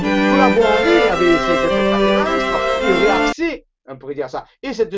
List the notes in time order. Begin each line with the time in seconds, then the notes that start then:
0.00 G3 D4 B4 G5
0.57 A3 A4 C5 F5
0.84 B3 D5
1.11 C4 G4 E5
1.41 C5
1.69 G3 D5
1.98 B4
2.25 C4 C5 E5
2.53 A#3
2.79 A3 C4 F5
3.05 D4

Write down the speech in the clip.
collaboreraient avec ces êtres extraterrestres et auraient accès, on pourrait dire ça, et c'est de